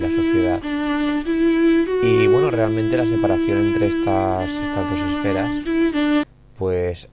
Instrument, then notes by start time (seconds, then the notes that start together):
viola
0.00 E4
0.62 D4
1.25 E4
1.86 F#4
2.49 E4
4.38 D4
5.65 E4
5.93 D4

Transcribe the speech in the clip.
la sociedad. Y bueno, realmente la separación entre estas, estas dos esferas pues